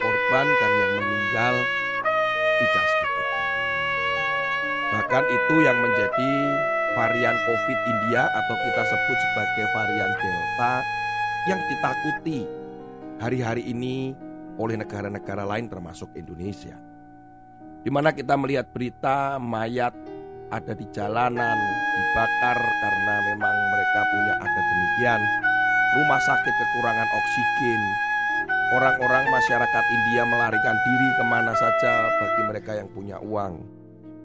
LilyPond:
\new Staff \with { instrumentName = "trumpet" } { \time 4/4 \tempo 4 = 59 b'4 cis''4 dis''4 cis''4~ | cis''4 b'4 e''2 | fis''2 gis''2 | fis''1~ |
fis''1~ | fis''4 gis''2 fis''4 | gis''4 fis''4 gis''2 | fis''8 gis''16 a''16 gis''4 fis''4 e''4 | }